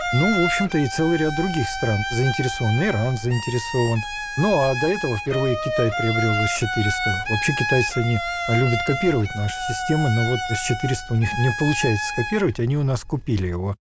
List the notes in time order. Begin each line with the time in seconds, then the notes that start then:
0.00 F5
0.69 G5
3.30 A#5
3.95 G#5
5.30 D#5
5.91 F5
6.61 F#5
7.25 G#5
7.90 F5
9.24 F#5
11.20 G#5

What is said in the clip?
Ну, в общем-то, и целый ряд других стран заинтересован. Иран заинтересован. Ну, а до этого впервые Китай приобрел С-400. Вообще китайцы, они любят копировать наши системы, но вот С-400 у них не получается скопировать, они у нас купили его.